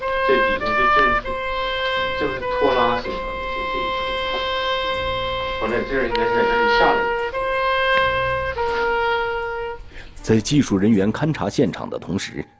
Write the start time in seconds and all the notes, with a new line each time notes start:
0.00 C5
0.60 D5
1.24 C5
2.40 B4
3.03 C5
6.09 A#4
7.32 C5
8.55 A#4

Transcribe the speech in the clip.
这底下这这是就是拖拉形成的这这一处，完了这儿应该是在这里下来的。在技术人员勘察现场的同时，